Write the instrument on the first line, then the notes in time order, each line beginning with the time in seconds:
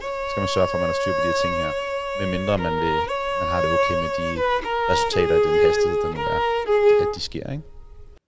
violin
0.00 C#5
2.57 A#4
3.08 C#5
4.36 B4
4.64 A#4
5.11 G#4
6.16 A#4
6.65 G#4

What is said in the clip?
Så skal man sørge for, at man har styr på de her ting her, medmindre man, vil, man har det okay med de resultater i den hastighed, der nu er, at de, at de sker. Ikke?